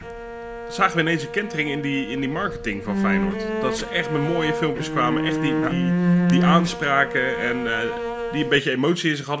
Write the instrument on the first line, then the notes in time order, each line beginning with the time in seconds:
cello
0.01 A#3
2.86 G3
3.32 A3
3.81 A#3
4.79 D#3
5.69 F3
6.68 A#3